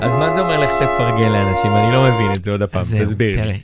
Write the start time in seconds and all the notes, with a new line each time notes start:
0.00 C#4 F4 G#4 E5
1.20 A#4 F5